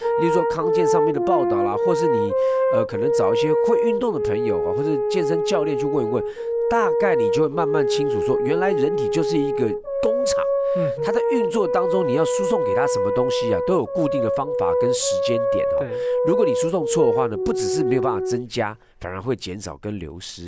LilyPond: \new Staff \with { instrumentName = "horn" } { \time 4/4 \tempo 4 = 104 ais'4 a'4 f'4 ais'4 | c''4 ais'2 gis'4~ | gis'2. ais'4~ | ais'4 gis'2.~ |
gis'4 cis''2 ais'4 | b'1 | cis''4 b'4 cis''4. b'8~ | b'4 ais'4 fis'2 | }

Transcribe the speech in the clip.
例如说康健上面的报道啦，或是你呃可能找一些会运动的朋友啊，或者健身教练去问一问，大概你就会慢慢清楚说，原来人体就是一个工厂。嗯，它在运作当中，你要输送给它什么东西啊，都有固定的方法跟时间点哈。对如果你输送错的话呢，不只是没有办法增加，反而会减少跟流失。